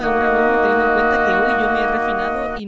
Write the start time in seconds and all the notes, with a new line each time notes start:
0.00 D#3 A#3 F#4 D#5